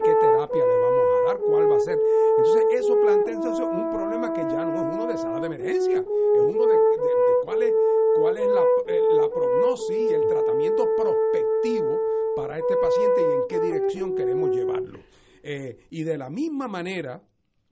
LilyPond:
\new Staff \with { instrumentName = "horn" } { \time 4/4 \tempo 4 = 129 a'4 b'2 gis'4 | a'2 gis'4 e'4~ | e'1 | fis'4 gis'4 a'4 b'4 |
a'2 b'4 a'4 | b'4 a'2.~ | a'2. b'4~ | b'4 a'8 g'8 fis'2 | }